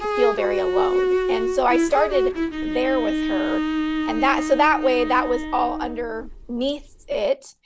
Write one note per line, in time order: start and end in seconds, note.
0.00 0.37 G#4
0.37 1.65 F#4
1.69 1.90 E4
1.91 2.10 G#4
2.10 2.32 F#4
2.35 2.51 E4
2.51 6.23 D#4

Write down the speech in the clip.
feel very alone. And so i started there with her and that so that way that was all underneath it.